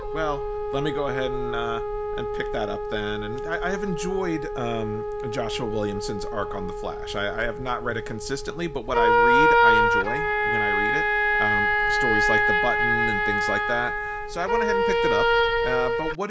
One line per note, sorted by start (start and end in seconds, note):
0.00 8.89 G#4
8.93 10.04 A#4
10.05 14.47 G#4
14.47 16.14 A#4